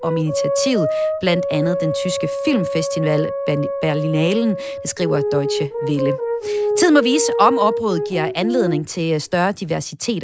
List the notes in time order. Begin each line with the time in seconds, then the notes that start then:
0.00 B4
0.26 C#5
0.73 D#5
1.24 C#5
4.97 G#4
5.70 A#4
5.96 C5
6.18 A#4
6.41 G#4
6.89 A#4
7.86 G#4
8.11 F#4
8.37 F4